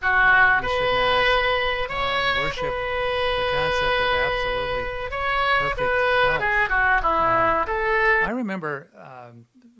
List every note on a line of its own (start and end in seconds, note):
0.02 0.62 F#4
0.62 1.89 B4
1.89 2.52 C#5
2.56 5.10 B4
5.10 5.74 C#5
5.77 6.39 B4
6.39 6.69 G#4
6.69 7.01 F#4
7.02 7.66 E4
7.67 8.28 A4